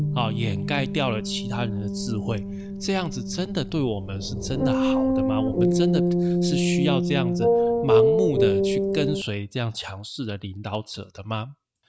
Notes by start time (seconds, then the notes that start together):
0.00 G3
4.59 C4
5.56 F3
7.40 A#3
7.86 A3
8.35 G3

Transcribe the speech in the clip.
啊，掩盖掉了其他人的智慧，这样子真的对我们是真的好的吗？我们真的是需要这样子盲目的去跟随这样强势的领导者的吗？